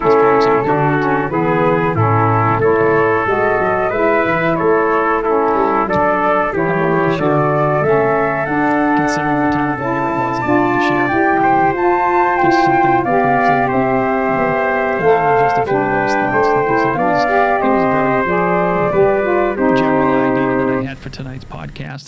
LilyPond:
<<
  \new Staff \with { instrumentName = "flute" } { \time 4/4 \tempo 4 = 92 a'2 b'4 a'4 | cis''4 dis''4 e''4 cis''4 | a'4 d''4 cis''4 d''4 | e''4 fis''2 a''4~ |
a''4 g''4 a''4 g''4 | f''4 e''2 f''4 | g''2 f''4 dis''4 | d''2 c''2 | }
  \new Staff \with { instrumentName = "trumpet" } { \time 4/4 e'4 fis'4 gis'4 e'4 | a'2 b'4 a'4 | e'4 a'4 g'4 a'4~ | a'1 |
d''4. c''2~ c''8 | d''4 c''2. | b'4 c''4 d''4 c''4~ | c''4 b'4 g'2 | }
  \new Staff \with { instrumentName = "saxophone" } { \time 4/4 cis'4 d'8 cis'8 b4 cis'4 | e'4 fis'4 e'2 | cis'4 d'4 e'4 fis'4 | cis'4 d'2 e'4 |
f'4 g'4 f'2 | g'2. a'4 | d'4. e'8 d'8 g'4. | gis'4 g'8 f'8 dis'2 | }
  \new Staff \with { instrumentName = "tuba" } { \time 4/4 a4 d4 e4 a,4 | a4 gis8 fis8 gis8 e8 a4~ | a8 g8 fis4 e4 d4 | a4 d'2 cis'4 |
d'4 e'4 f'4 e'4 | b4 c'4 b4 a4 | g4 a4 b4 c'4 | f4 g4 c'2 | }
>>